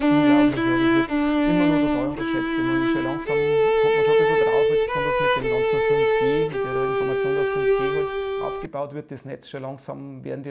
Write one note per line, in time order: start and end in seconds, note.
0.00 0.53 D4
0.56 1.08 E4
1.08 2.16 D4
2.18 3.26 E4
3.26 4.87 A4
4.87 5.41 B4
5.42 6.50 A4
6.52 8.66 G4